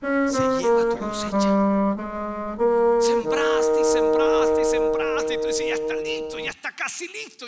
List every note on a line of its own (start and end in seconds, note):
0.02 0.32 C#4
0.32 0.62 C4
0.62 0.94 A#3
1.00 1.30 G#3
1.30 1.96 G3
1.96 2.57 G#3
2.57 3.23 A#3
3.23 6.49 D#3